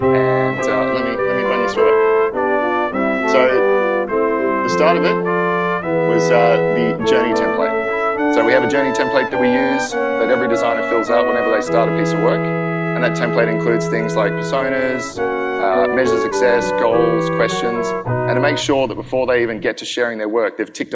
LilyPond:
<<
  \new Staff \with { instrumentName = "trumpet" } { \time 4/4 \tempo 4 = 103 e''2 d''4 c''4 | d''4 e''4 d''4 c''4~ | c''4 d''4 e''2 | cis''8 d''8 e''4 fis''4 a''4 |
g''4 fis''4 e''4 dis''4 | e''1 | b'4 e''4 fis''4 d''8 cis''8 | b'4 cis''2 b'4 | }
  \new Staff \with { instrumentName = "horn" } { \time 4/4 g'4 c''4 b'4 a'4 | g'8 f'8 e'8 fis'8 g'8 f'8 e'4 | a'2 gis'2 | e'4 a'2. |
b'4 cis''2 b'4~ | b'2 gis'2~ | gis'2 fis'2 | b'2 ais'4 fis'4 | }
  \new Staff \with { instrumentName = "trombone" } { \time 4/4 c'4 g'4. f'8 e'4 | d'4 g8 a8 b4 c'4~ | c'4 f'4 b2 | a4. e'8 d'4 e'4 |
d'4 cis'2 fis'4 | gis'2. e'4~ | e'2 cis'4 b8 cis'8 | d'4 g'4 fis'8 e'8 dis'4 | }
  \new Staff \with { instrumentName = "tuba" } { \time 4/4 c4 c'4 g4 a4 | b4 c'4 g4 a8 g8 | f2 e2 | a8 b8 cis'4 d'4 cis'4 |
b4 ais2 b4 | e1~ | e4 cis'4 ais4 b8 a8 | g8 fis8 e4 fis4 b,4 | }
>>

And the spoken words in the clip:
And uh, let, me, let me run you through it. So the start of it was uh, the journey template. So we have a journey template that we use that every designer fills out whenever they start a piece of work. And that template includes things like personas, uh, measure success, goals, questions, and to make sure that before they even get to sharing their work, they've ticked